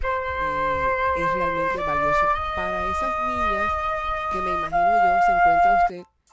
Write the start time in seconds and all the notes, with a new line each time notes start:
0.02 C5
1.77 D5
2.34 D#5
4.71 F5